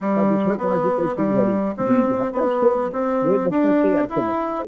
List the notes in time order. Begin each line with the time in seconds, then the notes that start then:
0.00 G3
0.57 B3
1.16 G3
1.76 C4
2.32 B3
2.92 C4
3.50 D4
4.09 E4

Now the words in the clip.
का दुसरं कोणाची काही चूक झाली. ह्याचा शोध वेळ बसण्यात काही अर्थ नसतो.